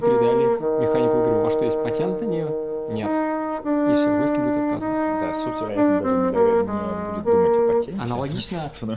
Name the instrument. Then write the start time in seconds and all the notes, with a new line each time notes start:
bassoon
0.00 A#3
0.59 D#3
3.01 D#4
3.63 D4
4.79 D#4
5.75 D4
6.02 C4
6.33 A#3
6.66 G#3
7.24 A#3